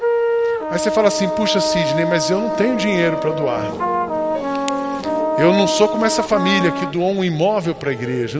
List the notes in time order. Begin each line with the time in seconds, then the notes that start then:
0.00 A#4
0.60 D#4
3.79 F4
4.08 D#4
4.39 C#4
5.03 D#4
6.31 C#4